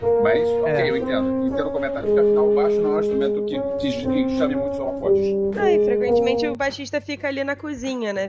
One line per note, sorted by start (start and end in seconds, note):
0.01 1.00 A#3
1.00 1.51 C4
1.51 2.01 C#4
2.01 3.52 G#3
3.52 4.02 C#4
4.05 4.52 C4
4.52 5.03 C#4
5.04 5.54 G3
5.58 6.06 G#3
6.06 6.55 A#3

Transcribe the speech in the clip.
Mas, ok, é. eu entendo. Entendo o comentário, porque afinal o baixo não é um instrumento que, que, que chame muitos holofotes. Ah, e frequentemente o baixista fica ali na cozinha, né?